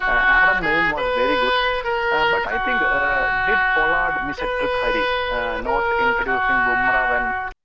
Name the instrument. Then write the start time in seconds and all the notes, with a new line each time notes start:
oboe
0.00 F#4
0.61 G#4
0.96 B4
1.84 A#4
2.49 F#4
4.37 B4
5.65 A#4
6.26 F#4